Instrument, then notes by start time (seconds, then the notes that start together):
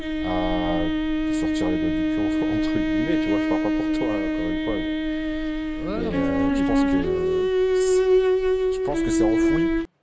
viola
0.00 D#4
6.12 C#4
7.04 F#4
8.92 E4